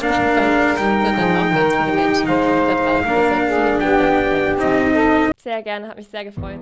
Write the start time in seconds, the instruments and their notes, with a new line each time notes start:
0.00 double bass A#3, cello D4, saxophone A#4, trumpet F5
0.40 double bass G#3
0.77 double bass G3, cello D#4, trumpet G5
1.14 double bass F3, saxophone G#4
1.51 double bass D#3, saxophone A#4
1.87 saxophone G4
2.26 double bass G#3, saxophone C5, trumpet F5
3.04 double bass A#3, cello D4, saxophone A#4
3.46 saxophone G#4
3.79 double bass B3, saxophone G4, trumpet G5
4.57 double bass C4, cello D#4, trumpet D#5
4.92 saxophone A4